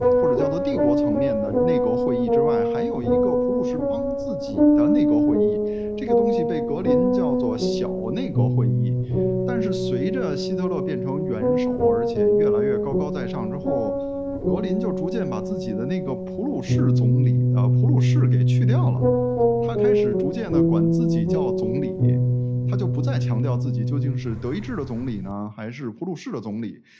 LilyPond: \new Staff \with { instrumentName = "tuba" } { \time 4/4 \tempo 4 = 79 b8 cis'8 d'8 cis'8 b4 ais4 | b4 cis'4 d'4 gis4 | ais4 b4 fis4 b,4 | fis2. b8 ais8 |
gis4 fis4 cis'4 fis4~ | fis2 b,2~ | b,4 b8 ais8 gis8 fis8 e4 | fis4 b,2. | }